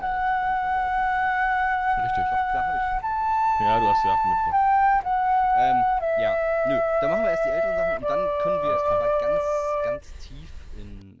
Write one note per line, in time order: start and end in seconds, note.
0.00 3.00 F#5
3.01 4.51 A5
4.51 5.01 G5
5.03 6.00 F#5
6.00 8.00 E5
8.01 10.01 D5